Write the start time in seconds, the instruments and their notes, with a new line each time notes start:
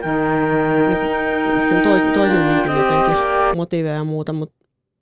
0.00 cello D#3, saxophone D#4, flute A#4, clarinet G5
0.91 cello D#4
2.21 cello D4, saxophone F4
2.66 cello C4, saxophone G4, flute D#5
3.09 cello A#3, flute D5